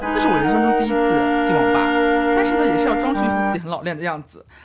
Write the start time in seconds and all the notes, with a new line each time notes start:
0.00 G#3 D#4 B4 G#5
0.42 D#3 A#4 F#5
0.86 A#3 D4 F5
3.13 G3 G5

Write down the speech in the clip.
那是我人生中第一次进网吧，但是呢，也是要装出一副自己很老练的样子，